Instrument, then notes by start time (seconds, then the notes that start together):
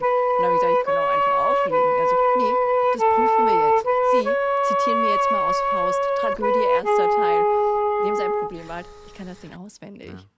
saxophone
0.00 B4
0.84 C#5
1.69 B4
2.97 A4
3.83 B4
4.23 C#5
6.40 B4
6.81 G#4